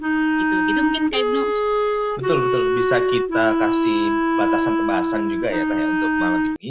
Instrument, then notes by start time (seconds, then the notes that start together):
clarinet
0.00 D#4
1.11 G#4
2.20 F#4
3.28 E4
5.48 D#4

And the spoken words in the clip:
Gitu, gitu mungkin Kak Ibnu. Betul betul bisa kita kasih batasan pembahasan juga ya Teh ya untuk malam ini.